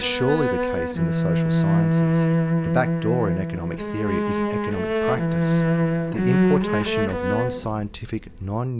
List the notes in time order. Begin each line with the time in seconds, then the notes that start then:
0.00 B3
0.94 E3
3.78 G#3
4.72 A3
5.18 E3
6.17 F#3
6.61 G#3
6.85 A3
7.11 B3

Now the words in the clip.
surely the case in the social sciences. The back door in economic theory is economic practice, the importation of non scientific, non